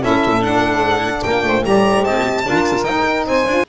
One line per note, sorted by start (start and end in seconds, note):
0.00 0.41 C#4
0.00 0.41 E4
0.00 1.23 A4
0.00 0.43 E5
0.41 1.22 D4
0.41 1.62 D4
0.41 1.22 F#5
1.22 1.43 A#3
1.22 1.44 A#4
1.22 1.63 G5
1.43 1.63 A3
1.43 1.66 C5
1.62 2.05 G3
1.62 2.43 G4
1.62 2.04 D5
1.62 2.04 A#5
2.04 2.45 C4
2.04 2.44 D#5
2.04 2.83 A5
2.45 2.85 D4
2.45 2.85 F4
2.45 3.27 A#4
2.83 3.25 D#4
2.83 3.47 D#4
2.83 3.24 G5
3.25 3.45 C4
3.25 3.64 C5
3.25 3.64 G#5
3.47 3.64 D4
3.47 3.64 F4